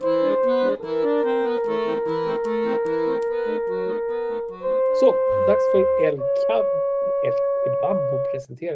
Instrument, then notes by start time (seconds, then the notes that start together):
horn
0.00 C5
0.79 A#4
4.60 C5
6.17 C#5